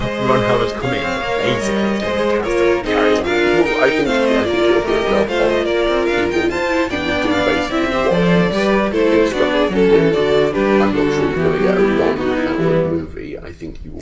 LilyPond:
<<
  \new Staff \with { instrumentName = "violin" } { \time 4/4 \tempo 4 = 148 dis''2 f''2 | dis''2 cis''4 dis''4 | f''4 g''4 f''8 dis''8 d''4 | dis''4 f''8 dis''8 d''4 f''8 g''8 |
a''4 g''4 f''4 e''4 | d''2 c''4 d''4 | a'4 d''4 b'4 a'4 | g'2 fis'8 e'4. | }
  \new Staff \with { instrumentName = "violin" } { \time 4/4 c''2 cis''2~ | cis''4 c''4 ais'4 gis'4 | ais'2 c''4 ais'4~ | ais'4 c''4 ais'2 |
c''4 d''2~ d''8 c''8~ | c''4 b'4 a'4 fis'8 gis'8 | a'2 g'4 fis'4~ | fis'4 e'4 dis'4 b4 | }
  \new Staff \with { instrumentName = "viola" } { \time 4/4 gis'2. ais'4~ | ais'4 gis'4 f'4 dis'4 | f'4 dis'4 c'4 f'4 | g'4 f'2.~ |
f'8 e'8 d'2 e'8 g'8 | a'4 g'4 e'4 d'4 | cis'4 fis'4 d'4. cis'8 | b2. g4 | }
  \new Staff \with { instrumentName = "cello" } { \time 4/4 gis2 cis'8 c'8 ais8 gis8 | g4 gis4 ais4 c'4 | d'4 dis'4 a4 ais4 | a8 g8 a4 ais8 c'8 d'8 dis'8 |
f'4 b2 c'4 | f4 g4 a4 b4 | fis8 e8 d4 g4 d4 | e8 fis8 g8 a8 b4 e4 | }
>>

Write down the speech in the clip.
Ron Howard's come in, but basically it's going to be Kasdan carries on anyway. Well, I think I think it'll be a job of he will he will do basically what he's instructed to do. I'm not sure you're going to get a Ron Howard movie. I think you will.